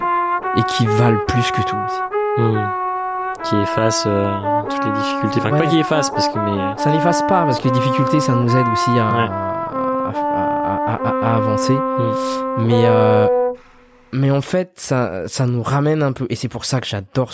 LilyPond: \new Staff \with { instrumentName = "trombone" } { \time 4/4 \tempo 4 = 142 f'4 fis'4 gis'4 fis'4~ | fis'4 gis'4 fis'2 | e'2~ e'8 d'8 cis'4~ | cis'4 fis'4 cis'8 d'8 e'8 cis'8 |
d'2 c'2 | f'2 e'4 c'4 | d'2 c'2~ | c'2 b2 | }